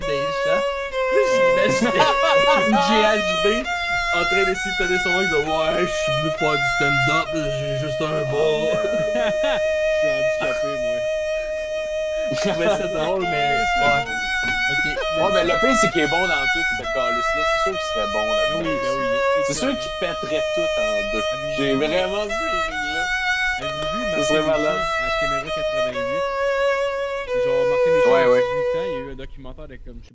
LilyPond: \new Staff \with { instrumentName = "violin" } { \time 4/4 \tempo 4 = 66 cis''4 c''4 cis''4 dis''4 | f''4 fis''4 dis''4 f''4 | dis''1~ | dis''2~ dis''8 f''4 fis''8~ |
fis''8 dis''8 e''8 fis''4 e''4 dis''8~ | dis''8 cis''4 dis''2~ dis''8~ | dis''8 e''8 fis''4 dis''4 e''4 | dis''8 cis''4. b'2 | }